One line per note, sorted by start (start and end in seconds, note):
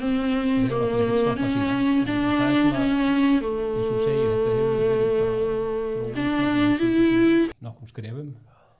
0.00 0.68 C4
0.70 1.36 A#3
1.36 2.05 C#4
2.06 2.74 D4
2.74 3.41 C#4
3.41 6.13 A3
6.15 6.79 D4
6.79 7.48 E4